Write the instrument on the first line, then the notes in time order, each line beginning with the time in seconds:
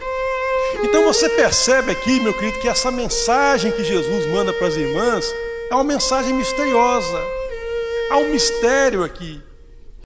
viola
0.00 C5
0.75 G#4
1.14 A#4
1.51 C5
3.09 A#4
5.98 C5
7.50 A#4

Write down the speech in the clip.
Então você percebe aqui, meu querido, que essa mensagem que Jesus manda para as irmãs é uma mensagem misteriosa. Há um mistério aqui.